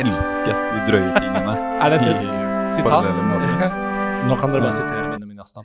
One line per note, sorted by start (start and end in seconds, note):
0.00 0.74 B3
0.00 0.73 D4
0.00 1.48 G4
0.00 0.74 D5
0.73 3.69 C4
0.73 1.48 C4
0.73 1.48 E5
1.48 2.22 A3
1.48 2.23 A4
1.48 2.23 F5
2.23 2.96 G3
2.23 2.97 E4
2.23 2.96 E5
2.96 3.70 F3
2.96 3.68 A4
2.96 5.18 D5
3.68 4.45 G3
3.68 4.44 B3
3.68 4.42 G4
4.45 5.18 D3
4.45 5.18 A3
4.45 5.18 F#4